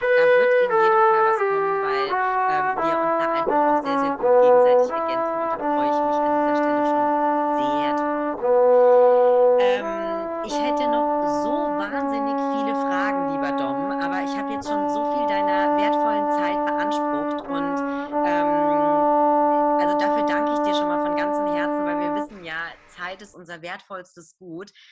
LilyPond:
\new Staff \with { instrumentName = "trombone" } { \time 4/4 \tempo 4 = 86 b'4 a'4 g'4 fis'4 | e'4 d'8 cis'8 b4 e'4 | d'1 | b2 e'4 d'4~ |
d'4 cis'2.~ | cis'4 d'2.~ | d'4 cis'4 d'2~ | d'1 | }